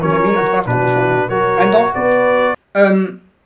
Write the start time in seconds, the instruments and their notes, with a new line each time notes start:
0.00 tuba F#3, trombone C#4, horn A#4, trumpet C#5
0.35 trombone F#4
0.65 tuba B2, trombone D4, horn F#4, trumpet B4
1.28 tuba F#3, trombone F#4, horn A#4, trumpet C#5
1.94 tuba B3, horn B4, trumpet D5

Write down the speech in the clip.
einen Termin und fragt, ob er schon rein darf. Ähm,